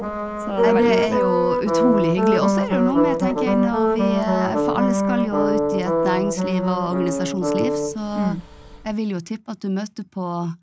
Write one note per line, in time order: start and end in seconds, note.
0.00 0.53 G#3
0.56 1.09 A#3
1.09 1.62 B3
1.65 2.15 E3
2.15 2.39 A3
2.39 2.66 G3
2.69 2.93 F#3
2.93 3.19 E3
3.19 3.33 F#3
3.34 3.44 D3
3.44 3.71 G3
3.71 3.97 A3
3.97 4.23 G3
4.25 4.52 F#3
4.52 4.75 D3
4.75 5.28 G3
5.31 5.83 D3
5.83 6.35 E3
6.36 6.88 F#3
6.89 7.39 C#3
7.39 7.92 D3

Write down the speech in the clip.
Så det er det er jo utrolig hyggelig. Og så er det jo noe med, tenker jeg, når vi eh, For alle skal jo ut i et næringsliv og organisasjonsliv, så Mm. jeg vil jo tippe at du møter på